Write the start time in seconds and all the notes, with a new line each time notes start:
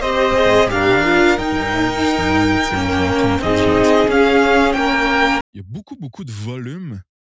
0.00 C4 G4 C5 D#5
0.35 G#4
0.69 D4 G4 A#4 F5
1.04 F4
1.37 D#4 G5
2.73 A#3 C#4
3.39 C4 D#4 G#4 D#5
4.08 C#4 F5
4.73 A#3 A#4 G5